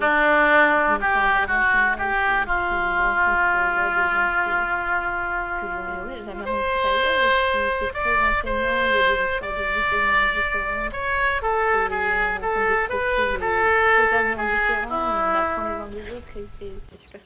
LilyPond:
\new Staff \with { instrumentName = "oboe" } { \time 4/4 \tempo 4 = 121 d'2 g'4 fis'4 | g'4 f'2.~ | f'1~ | f'4 c''2. |
d''4 c''2 d''4~ | d''2 cis''4 a'4 | gis'4 a'4 b'4 a'4~ | a'4 gis'4 e'2 | }